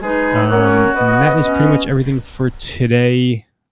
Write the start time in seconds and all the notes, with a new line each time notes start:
0.00 G#3 D#4 G#4 B4
0.47 A#3 C#4 F#4 C#5
0.93 B3 D#5
1.42 C#4